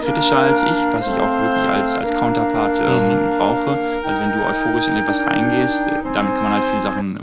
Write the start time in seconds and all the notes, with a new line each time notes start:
0.00 A#3 D4 A#4 F5
1.00 A3 C4 C5
2.01 A#3 D4 A#4
4.02 D#4 G5
5.05 D4
6.03 C4 C5 G#5